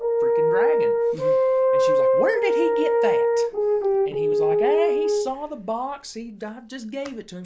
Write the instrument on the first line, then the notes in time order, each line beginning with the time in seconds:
horn
0.00 A#4
1.18 C5
2.33 A#4
3.53 G#4
3.81 G4
4.11 G#4